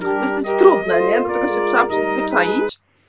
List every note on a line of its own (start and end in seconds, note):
0.00 0.84 G3
0.00 0.42 D4
0.00 0.44 G4
0.00 0.41 A#4
0.42 0.83 G4
0.42 0.85 A#4
0.42 1.26 D#5
0.84 1.26 A3
0.84 1.87 F4
0.84 1.26 C5
1.26 1.47 A#3
1.26 2.30 A#4
1.26 1.89 D5
1.47 1.88 G#3
1.87 2.31 G3
1.87 2.69 D#4
1.87 2.30 D#5
2.30 2.69 G#3
2.30 2.69 G#4
2.30 2.69 B4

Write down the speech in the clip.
dosyć trudne, nie? Do tego się trzeba przyzwyczaić